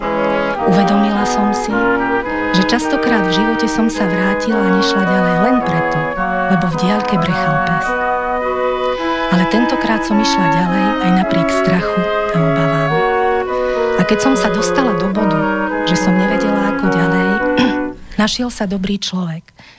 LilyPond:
<<
  \new Staff \with { instrumentName = "flute" } { \time 4/4 \tempo 4 = 107 gis'4 g'4 gis'4 ais'4 | b'4 ais'2 b'4 | cis''4 dis''4 cis''2 | b'4 cis''4 dis''2 |
gis''2 a''4 gis''8 fis''8 | e''4 dis''4 e''4 fis''4 | dis''2 cis''4 dis''8 cis''8 | b'2 ais'4 b'4 | }
  \new Staff \with { instrumentName = "oboe" } { \time 4/4 cis'4 dis'2 f'8 g'8 | gis'4 g'2 gis'4 | fis'2 gis'4 fis'4 | dis'8. e'16 fis'2 b'4~ |
b'2 cis''4 dis''4 | gis'16 cis''8. c''4 cis''2 | b'2. ais'4 | gis'2 fis'2 | }
  \new Staff \with { instrumentName = "clarinet" } { \time 4/4 gis4 ais4 b4 cis'4 | dis'1 | cis'4 b2 ais4 | b4 ais4 b4 fis'4 |
e'2. dis'4 | e'8 fis'8 gis'2 fis'4~ | fis'4 gis'2 dis'4~ | dis'4 cis'2 d'4 | }
  \new Staff \with { instrumentName = "bassoon" } { \time 4/4 e4 dis8 cis8 b,4 ais,4 | gis,4 dis2 gis4 | ais4 b4 e4 fis4 | gis4 fis4 b2 |
e'4 dis'4 cis'4 c'4 | cis'4 gis4 cis'4 ais4 | b8 ais8 gis8 fis8 f4 g4 | gis8 fis8 f4 fis4 b,4 | }
>>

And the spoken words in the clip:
Uvedomila som si, že častokrát v živote som sa vrátila a nešla ďalej len preto, lebo v diaľke brechal pes. Ale tentokrát som išla ďalej aj napriek strachu a obavám. A keď som sa dostala do bodu, že som nevedela ako ďalej, našiel sa dobrý človek,